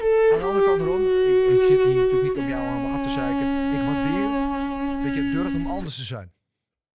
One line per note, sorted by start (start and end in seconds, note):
0.00 0.39 A4
0.41 0.79 G4
0.79 2.35 F#4
2.35 5.86 C#4